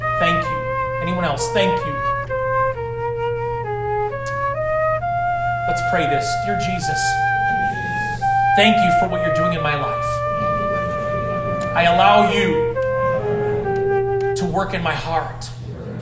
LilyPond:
\new Staff \with { instrumentName = "flute" } { \time 4/4 \tempo 4 = 132 dis''4 c''2 ais'4 | cis''4 c''4 ais'2 | gis'4 cis''4 dis''4 f''4~ | f''2. g''4~ |
g''4 gis''4 g''4 f''4 | dis''4 d''2.~ | d''2 f''4 ais'4 | c''4 gis'4 g'2 | }